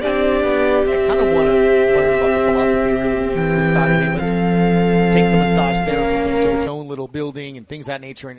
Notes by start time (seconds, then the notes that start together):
0.00 C4 D4 G4 D5
0.43 B3
0.84 C4 E5
3.34 E3 G5
4.18 F3 A4 F5
5.86 A#3 C#4 A#4